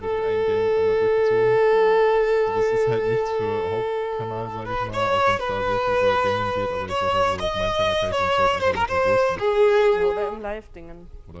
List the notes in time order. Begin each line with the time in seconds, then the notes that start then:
0.00 A4
4.65 B4
4.93 C#5
5.39 B4
6.88 C#5
7.39 D#5
8.11 C#5
8.60 C5
8.75 A#4
8.87 C5
9.39 G#4